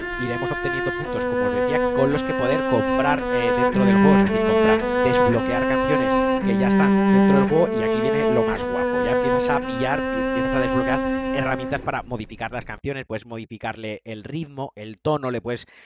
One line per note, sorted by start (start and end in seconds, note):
0.00 1.04 F4
1.04 2.11 B3
2.11 3.19 C4
3.19 3.72 B3
3.73 4.27 G3
4.27 4.80 A3
4.80 5.33 B3
5.34 6.41 C4
6.41 7.48 G3
7.49 8.56 A3
8.56 9.62 B3
9.62 11.76 C4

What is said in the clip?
iremos obteniendo puntos, como os decía, con los que poder comprar eh, dentro del juego, es decir, comprar, desbloquear canciones que ya están dentro del juego y aquí viene lo más guapo. Ya empiezas a pillar, empiezas a desbloquear herramientas para modificar las canciones, puedes modificarle el ritmo, el tono, le puedes